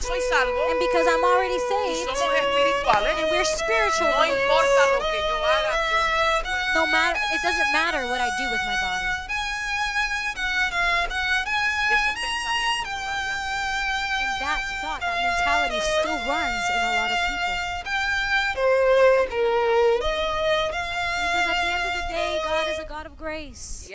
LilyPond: \new Staff \with { instrumentName = "violin" } { \time 4/4 \tempo 4 = 84 b'2. cis''4 | dis''4 e''4 cis''4 dis''4 | e''4 fis''4 gis''4 fis''4~ | fis''4 gis''4. fis''8 f''8 fis''8 |
gis''4 ais''4 g''2~ | g''4 f''4 dis''8 f''4.~ | f''4 g''4 c''4 ais'4 | dis''4 f''2 dis''4 | }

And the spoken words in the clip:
soy salvo and because I'm already y saved somos espirituales, and we're spiritual no beings. importa lo que yo haga con mi cuerpo. No matter it doesn't matter what I do with my body. Y ese pensamiento todavía corre. And that thought, that mentality still personas. runs in a lot of people. Porque al fin y al cabo, Because at the end of the day, God is a God of grace. Y